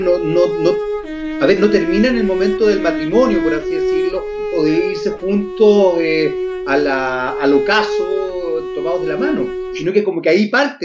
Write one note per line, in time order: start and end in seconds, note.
0.00 1.03 G#4
1.03 1.55 D#4
1.55 2.07 E4
2.09 2.60 F#4
2.60 3.10 D#4
3.10 3.61 E4
3.61 4.12 F#4
4.15 5.18 G#4
5.20 7.26 F#4
7.26 8.29 G#4
8.29 9.84 F#4